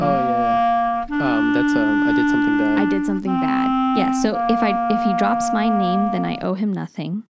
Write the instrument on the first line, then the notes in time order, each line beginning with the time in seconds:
clarinet
0.00 A#3
1.08 D4
3.23 C4
4.29 A#3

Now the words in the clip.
Oh yeah, yeah. Um, that's um, I did something bad. I did something bad. Yeah. So if I if he drops my name, then I owe him nothing.